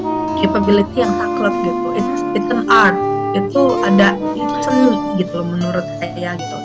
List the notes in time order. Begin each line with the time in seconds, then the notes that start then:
0.00 D#4
0.91 F4
2.64 G4
3.50 F4
4.16 D#4
4.35 D4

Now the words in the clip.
capability yang saklek gitu. It's it's an art. Itu ada itu seni gitu loh menurut saya gitu.